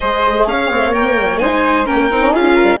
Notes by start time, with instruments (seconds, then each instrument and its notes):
0.00 bassoon G#3, viola G#4, flute C5, violin D#5
0.46 bassoon C#4, flute C#5, violin F5
0.71 bassoon C4
0.92 bassoon A#3, viola A#4, violin G5
1.38 bassoon G#3, viola D#4, flute C5, violin G#5
1.85 bassoon A#3, viola C#4, flute A#4, violin G5
2.10 bassoon C4, viola D#4
2.32 bassoon C#4, viola F4, flute G#4, violin F5
2.54 flute A#4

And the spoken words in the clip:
Og hva kan jeg gjøre for å ta disse